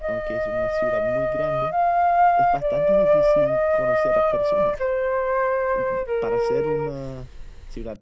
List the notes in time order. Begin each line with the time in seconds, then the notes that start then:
0.00 D#5
1.71 F5
2.60 D5
3.45 D#5
4.32 D5
4.79 C5
6.06 A#4